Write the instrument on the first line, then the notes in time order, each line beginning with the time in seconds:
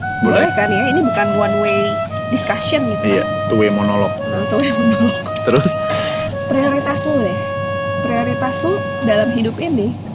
clarinet
0.00 F#5
1.02 E5
2.09 D#5
4.18 C#5
5.24 D#5
6.31 C#5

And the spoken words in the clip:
Boleh. Boleh kan ya? Ini bukan one way discussion gitu. Iya, two way monolog. Nah, tuh yang monolog. Terus Prioritas lu deh. Prioritas lu dalam hidup ini,